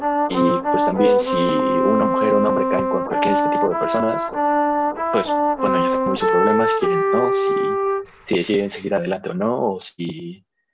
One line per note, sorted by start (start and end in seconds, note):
0.00 0.31 D4
0.33 0.63 C4
0.63 0.94 D4
0.96 1.24 B3
1.24 3.10 C4
3.11 3.70 D4
3.70 4.32 E4
4.33 4.95 D4
4.96 5.26 E4
5.26 5.57 D4
5.57 6.19 C4
6.20 6.81 A4
6.81 8.05 G4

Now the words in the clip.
Y pues también si una mujer o un hombre caen con cualquier este tipo de personas, pues bueno, ya es muy su problema si quieren o no, si, si deciden seguir adelante o no, o si